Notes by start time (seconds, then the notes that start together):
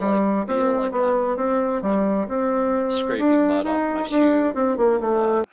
0.00 G3
0.47 C4
0.91 B3
1.37 C4
1.82 G3
2.27 C4
3.18 D4
3.63 D#4
4.10 D4
4.54 C4
4.77 A#3
5.00 A3